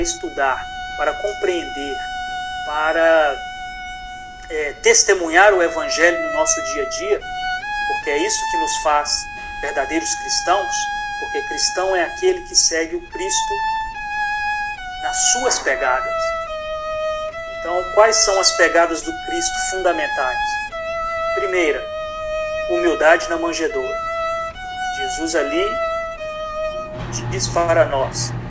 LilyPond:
\new Staff \with { instrumentName = "violin" } { \time 4/4 \tempo 4 = 71 fis''1~ | fis''2~ fis''8 e''4.~ | e''8 fis''8 gis''8 a''4 gis''4.~ | gis''2.~ gis''8 a''8~ |
a''8 gis''4 fis''4 e''4 dis''8~ | dis''8 e''2 fis''4 gis''8~ | gis''8 e''4 dis''2~ dis''8 | e''4 fis''4 e''4 dis''4 | }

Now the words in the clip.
estudar para compreender, para é, testemunhar o Evangelho no nosso dia a dia, porque é isso que nos faz verdadeiros cristãos, porque cristão é aquele que segue o Cristo nas suas pegadas. Então, quais são as pegadas do Cristo fundamentais? Primeira, humildade na manjedoura. Jesus ali diz para nós: